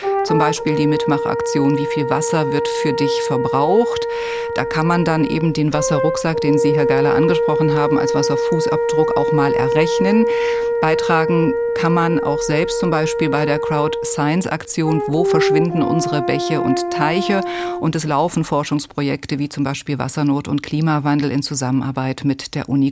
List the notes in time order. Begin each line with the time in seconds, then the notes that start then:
0.02 G4
0.28 A4
0.56 A#4
5.71 C5
6.31 A#4
14.83 G#4
15.15 G4
15.69 F4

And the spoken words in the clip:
zum Beispiel die Mitmachaktion Wie viel Wasser wird für dich verbraucht? Da kann man dann eben den Wasserrucksack, den Sie, Herr Geiler, angesprochen haben, als Wasserfußabdruck auch mal errechnen. Beitragen kann man auch selbst zum Beispiel bei der Crowd Science Aktion Wo verschwinden unsere Bäche und Teiche? Und es laufen Forschungsprojekte wie zum Beispiel Wassernot und Klimawandel in Zusammenarbeit mit der Uni